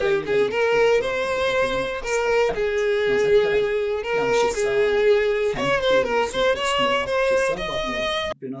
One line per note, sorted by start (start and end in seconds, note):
0.00 0.23 G4
0.25 0.50 G#4
0.50 1.01 A#4
1.01 2.01 C5
2.02 2.53 A#4
2.54 4.03 G#4
4.03 4.53 A#4
4.54 5.55 G#4
5.56 5.80 C#5
5.80 6.04 C5
6.04 6.29 A#4
6.32 6.55 C5
6.55 7.06 C#5
7.06 7.56 C5
7.57 8.32 D#5